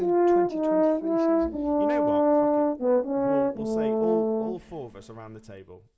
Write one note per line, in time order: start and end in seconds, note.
0.00 0.49 F4
0.49 1.00 D#4
1.00 1.50 E4
1.53 2.79 D4
2.79 3.03 B3
3.03 3.54 C#4
3.55 4.57 A3